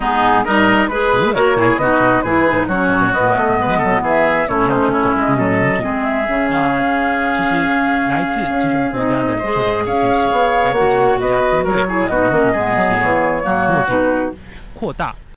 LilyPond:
<<
  \new Staff \with { instrumentName = "flute" } { \time 4/4 \tempo 4 = 134 gis'4 dis''4 b'4 cis''4 | dis''4 b'4 cis''4 dis''4~ | dis''4 e''4 cis''8 c''8 cis''8 dis''8~ | dis''4. e''4 f''4.~ |
f''1 | dis''2 f''2 | fis''4 dis''4 cis''4 dis''4~ | dis''4 cis''2 b'4 | }
  \new Staff \with { instrumentName = "oboe" } { \time 4/4 dis'4 ais'4 b'4 ais'8 gis'8 | fis'4 gis'4 fis'2 | b'8 a'8 gis'4 e'8 dis'8 e'4 | a'4 gis'2.~ |
gis'1~ | gis'4 c''4 cis''2~ | cis''4 b'4 ais'8 gis'8 fis'4 | gis'2 fis'2 | }
  \new Staff \with { instrumentName = "clarinet" } { \time 4/4 b4 dis'4 gis'4 fis'8 e'8 | dis'4 e'8 dis'8 cis'4 b4~ | b2 cis'2~ | cis'4 c'4 cis'2~ |
cis'1 | dis'4 gis'2. | fis'2~ fis'8 e'8 dis'8 cis'8 | b2 ais4 dis'4 | }
  \new Staff \with { instrumentName = "bassoon" } { \time 4/4 gis4 g4 gis4 ais4 | b4 e4 fis4 b8 a8 | gis8 fis8 e4 a4. gis8 | fis4 gis4 cis2~ |
cis2. cis'4 | c'4 gis4 cis'4 b4 | ais4 b4 fis4 b8 ais8 | gis8 fis8 e4 fis4 b,4 | }
>>